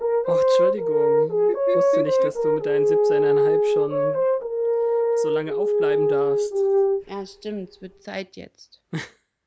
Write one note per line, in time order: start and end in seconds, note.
0.00 0.24 A#4
0.24 0.76 C5
0.77 1.29 A#4
1.29 1.54 G#4
1.54 2.05 C#5
2.05 2.31 C5
2.35 2.59 A#4
2.59 3.89 G#4
3.89 4.14 C#5
4.14 4.40 C5
4.41 5.45 A#4
5.47 6.51 G#4
6.51 7.03 G4